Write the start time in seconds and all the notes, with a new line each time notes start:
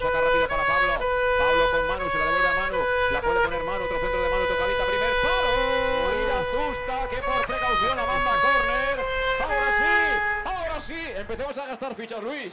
0.00 B4
0.48 C#5
1.00 B4
1.98 C#5
2.72 B4
3.22 A#4
3.50 B4
7.21 C#5
7.48 D#5
7.96 C#5
8.97 C5
9.48 G#4